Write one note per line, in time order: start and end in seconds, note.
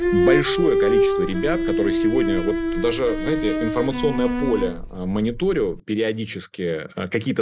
0.00 0.43 F4
0.43 1.30 G4
1.32 3.03 E4
3.03 3.90 D#4
3.91 4.77 B3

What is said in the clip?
Большое количество ребят, которые сегодня, вот даже, знаете, информационное поле э, мониторю, периодически э, какие-то